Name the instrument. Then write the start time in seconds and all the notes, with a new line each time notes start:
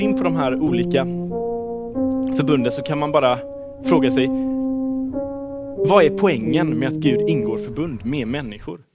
tuba
0.00 C4
0.66 F3
1.30 A#3
1.94 C4
2.57 C#4
3.84 C4
5.12 C#4
5.76 G3
6.42 D#3
7.03 G#3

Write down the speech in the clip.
in på de här olika förbunden så kan man bara fråga sig, vad är poängen med att Gud ingår förbund med människor?